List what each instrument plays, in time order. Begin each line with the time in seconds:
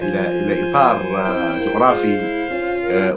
0.00 tuba F3, viola F4, clarinet C5, trumpet G#5
1.23 tuba C4, viola E4, trumpet G5
1.59 tuba A#3
1.85 tuba G#3, viola F4, trumpet F5
2.19 viola E4
2.49 tuba C#4, viola F4
2.81 clarinet A#4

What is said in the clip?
إلى إلى إطار آه، جغرافي آه،